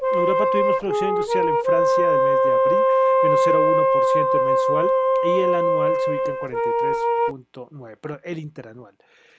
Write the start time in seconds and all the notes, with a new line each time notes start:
0.00 C5
0.85 G#4
1.26 A#4
1.63 C5
6.50 A#4